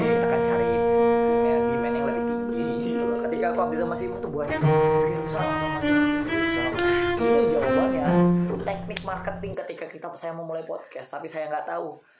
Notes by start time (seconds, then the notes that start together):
0.00 A#3
4.50 D#4
4.62 D#3
5.39 D#4
5.81 D4
6.28 E4
6.74 F4
7.17 A#3
7.64 C4
8.05 F3